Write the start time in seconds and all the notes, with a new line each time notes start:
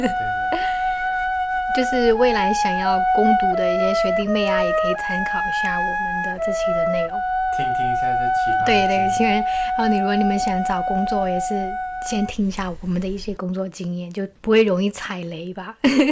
0.00 F#5
2.13 G#5
2.82 F#5
3.53 E5
4.24 D#5
4.93 G#5
6.37 E5
7.07 F#5